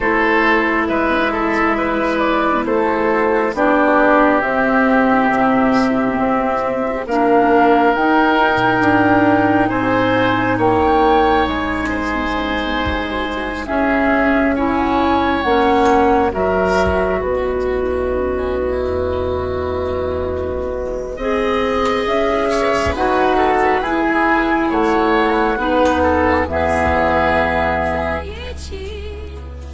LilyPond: <<
  \new Staff \with { instrumentName = "flute" } { \time 4/4 \tempo 4 = 68 c''4 e''4. d''8 c''4 | d''4 e''2. | f''4 g''2 gis''4 | g''4 gis''2~ gis''8 e''8~ |
e''8 gis''4 fis''4 e''4 dis''8~ | dis''1~ | dis''4 e''4 fis''4 gis''4 | fis''2 e''2 | }
  \new Staff \with { instrumentName = "oboe" } { \time 4/4 a'4 b'8 a'8 b'4 a'4 | g'1 | ais'2. c''4 | cis''4. c''2 gis'8~ |
gis'8 cis''2 ais'4 b'8~ | b'1 | dis''4. cis''8 b'8 a'8 gis'4 | cis''4 b'8 a'8 gis'2 | }
  \new Staff \with { instrumentName = "clarinet" } { \time 4/4 e'1 | d'4 c'2. | d'4 dis'2.~ | dis'2.~ dis'8 cis'8~ |
cis'8 e'4 cis'4 fis'4.~ | fis'1 | gis'2 fis'4 e'4~ | e'4 dis'4 b2 | }
  \new Staff \with { instrumentName = "bassoon" } { \time 4/4 a4 gis2 a4 | b4 c'4 c4 c'4 | ais4 dis'4 d'4 c'4 | ais4 gis2~ gis8 cis'8~ |
cis'4. ais4 fis4 b8~ | b1 | c'4 cis'4 dis'4 e'4 | a4 b4 e2 | }
>>